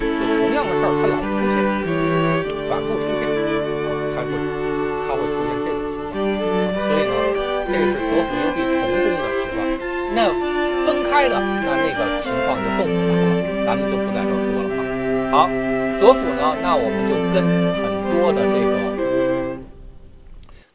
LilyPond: <<
  \new Staff \with { instrumentName = "violin" } { \time 4/4 \tempo 4 = 98 a'2 b'4 cis''4 | d''2. a'4~ | a'2 d''2 | g''1 |
a''2 g''2 | f''8 e''8 d''2. | e''1 | d''4. c''8 d''4 c''4 | }
  \new Staff \with { instrumentName = "violin" } { \time 4/4 e'4 fis'4 g'2~ | g'4 fis'8 e'8 fis'2~ | fis'2 g'8 a'8 b'8 c''8 | d''8 b'8 c''2.~ |
c''4 d''2 c''8 d''8 | c''8 ais'8 a'4 g'2~ | g'2. a'4~ | a'4 g'2. | }
  \new Staff \with { instrumentName = "viola" } { \time 4/4 cis'4 d'2 e'4 | a2. d'4~ | d'2. g'4~ | g'8 f'8 e'8 d'8 e'8 f'8 g'8 e'8 |
f'2. e'8 d'8 | c'2. b4 | c'1~ | c'4. b16 a16 b4 e'4 | }
  \new Staff \with { instrumentName = "cello" } { \time 4/4 a4 d4 g4 e4 | d1~ | d2 g8 fis8 g8 a8 | b8 g8 a8 b8 c'8 d'8 e'8 c'8 |
f'8 e'8 d'8 c'8 ais8 g8 c'8 ais8 | a8 g8 f4 g2 | c2 c'8 b8 a8 g8 | f4 g2 c4 | }
>>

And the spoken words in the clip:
就同样的事儿它老出现。反复出现，啊，它会，它会出现这种情况，啊，所以呢，这是左辅右弼同宫的情况。那分开的那那个情况就更复杂了，咱们就不在这儿说了啊。好，左辅呢，那我们就跟很多的这个，